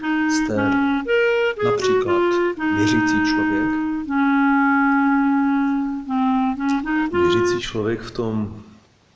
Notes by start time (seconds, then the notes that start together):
0.00 D#4
0.54 C#4
1.05 A#4
1.56 G#4
1.79 F#4
2.04 F4
2.57 D#4
4.05 C#4
6.06 C4
6.56 C#4
6.83 D#4
7.10 F4